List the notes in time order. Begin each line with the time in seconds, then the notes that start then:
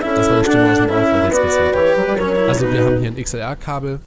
0.00 C#4 E4 A4 E5
0.44 D4 F#5
0.87 C#4 E4 E5
1.11 A#4
1.27 B3 F#4 B4 D5
1.73 E3 G4 C#5
1.96 F#3 B4
2.06 G3
2.14 F#3 A#4 C#5
2.20 C#4
2.36 E4
2.58 B2 D#4 F#4 B4